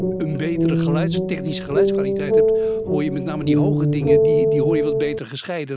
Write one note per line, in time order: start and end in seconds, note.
0.00 0.54 F#3
0.54 1.12 E3
1.12 1.69 F#3
1.73 2.28 G3
2.28 2.86 A3
2.86 3.44 F#3
3.44 4.01 D3
4.04 5.19 A3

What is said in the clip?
een betere geluids, technische geluidskwaliteit hebt, hoor je met name die hoge dingen, die, die hoor je wat beter gescheiden.